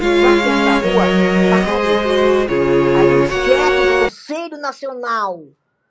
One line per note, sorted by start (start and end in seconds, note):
0.00 0.82 G#3
0.00 0.42 F4
0.00 1.67 C#5
0.00 0.82 F5
0.43 0.82 C#4
0.82 1.65 F#3
0.82 1.64 A#4
0.82 2.47 D#5
1.65 2.47 G#3
1.65 2.05 G#4
1.65 2.49 C5
2.05 2.46 F#4
2.47 3.31 C#3
2.47 3.29 F4
2.47 3.28 G#4
2.47 3.29 C#5
3.28 4.09 A#3
3.28 4.09 F#4
3.28 4.09 C#5
3.28 4.09 F#5